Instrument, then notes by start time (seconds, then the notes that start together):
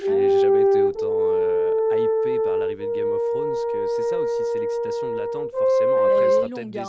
horn
0.00 G4
0.94 A4
2.79 A#4
5.53 C5